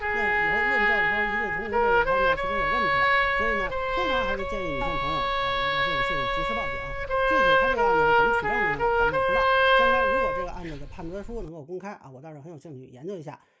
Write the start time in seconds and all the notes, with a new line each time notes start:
0.00 G#4
1.71 A#4
2.05 C5
2.36 C#5
3.70 C5
4.37 C#5
7.08 C5
7.76 A#4
8.42 G#4
8.79 A#4
9.11 C5